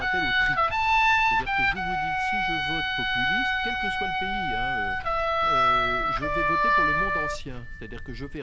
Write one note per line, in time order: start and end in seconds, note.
0.00 0.56 F#5
0.56 0.70 E5
0.70 1.42 A5
1.46 1.75 G5
1.75 5.04 F#5
5.04 6.20 E5
6.21 7.36 D5